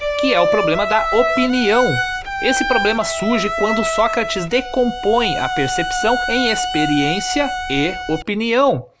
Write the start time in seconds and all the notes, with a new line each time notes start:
0.00 D5
0.74 E5
1.48 F#5
2.25 G5
3.00 E5
4.49 F#5